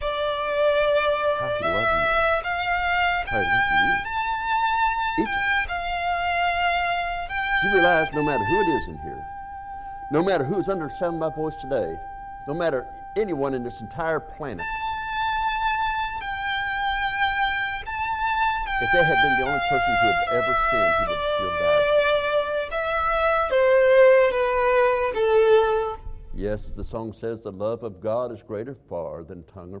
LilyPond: \new Staff \with { instrumentName = "violin" } { \time 4/4 \tempo 4 = 74 d''2 e''4 f''4 | g''4 a''4. g''8 f''4~ | f''4 g''4 a''4 g''4~ | g''1~ |
g''2 a''2 | g''2 a''4 g''4 | f''4 e''4 d''2 | e''4 c''4 b'4 a'4 | }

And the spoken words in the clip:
how he loved me, how he loved you, each of us, do you realize no matter who it is in here, no matter who is under the sound of my voice today, no matter anyone in this entire planet, if they had been the only person to have ever sinned, he would have still died for them. Yes, as the song says, the love of God is greater far than tongue or